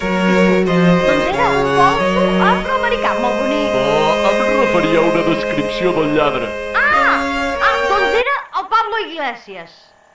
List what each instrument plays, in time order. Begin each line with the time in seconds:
0.00 cello F#3, viola F#4, violin A#4 C#5
0.66 cello F3, violin C5 D#5
1.02 cello D#3
1.31 cello C#3, viola G#4, violin C#5 F5
1.64 violin F#5
1.98 cello F#3, viola A#4, violin D#5
2.62 cello G#3, viola G#4, violin C5
6.91 cello C#4, violin C#5 F5
7.54 cello A#3, viola A#4, violin G5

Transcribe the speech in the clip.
disculpi, doncs era un bolso afroamericà, molt bonic. No, em referia a una descripció del lladre. Ah, ah, doncs era el Pablo Iglesias.